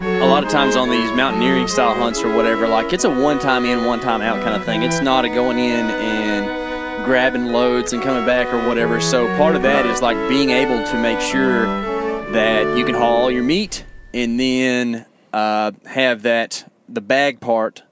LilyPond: <<
  \new Staff \with { instrumentName = "oboe" } { \time 4/4 \tempo 4 = 142 cis''4 c''4 cis''4 dis''4~ | dis''4 e''2 dis''4~ | dis''2 e''4 g''4 | fis''1~ |
fis''4.~ fis''16 dis''4 e''4 dis''16~ | dis''8. cis''2 d''4 e''16~ | e''8. fis''2 e''4~ e''16~ | e''8 d''2.~ d''8 | }
  \new Staff \with { instrumentName = "viola" } { \time 4/4 a'4 gis'4 cis''2 | c''4 gis'4 ais'4 b'4~ | b'1~ | b'1~ |
b'2~ b'8. cis''4 b'16~ | b'4.~ b'16 ais'4 b'4 a'16~ | a'4.~ a'16 b'2~ b'16 | a'4 fis'2. | }
  \new Staff \with { instrumentName = "saxophone" } { \time 4/4 fis'8 e'8 dis'4 e'4 a'4 | gis'8 fis'8 e'2 fis'4~ | fis'2 b4 e'4 | dis'1~ |
dis'4.~ dis'16 gis'4 fis'4~ fis'16~ | fis'8. gis'4 fis'2 e'16~ | e'8. d'2.~ d'16 | cis'4 a2. | }
  \new Staff \with { instrumentName = "cello" } { \time 4/4 fis4 gis4 a8 gis8 fis4 | gis4 cis'2 b4~ | b2 g8 fis8 e4 | b1~ |
b2~ b8. ais4 b16~ | b8. e4 fis4 b4 cis'16~ | cis'8. d'4 b4 g4~ g16 | a4 d2. | }
>>